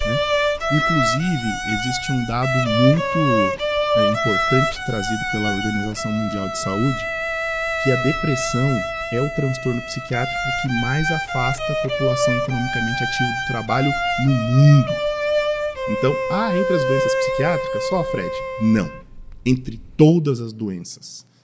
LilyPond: \new Staff \with { instrumentName = "violin" } { \time 4/4 \tempo 4 = 101 d''4 e''4 fis''2 | e''8 d''8 cis''4 d''4 e''4 | fis''2 e''2~ | e''1~ |
e''4 f''4 g''4 f''8 dis''8 | d''4 g''2 f''4 | dis''4 d''4. c''4.~ | c''1 | }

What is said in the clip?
Né? Inclusive, existe um dado muito é, importante trazido pela Organização Mundial de Saúde, que a depressão é o transtorno psiquiátrico que mais afasta a população economicamente ativa do trabalho no mundo. Então, ah, entre as doenças psiquiátricas, só, Fred? Não. Entre todas as doenças.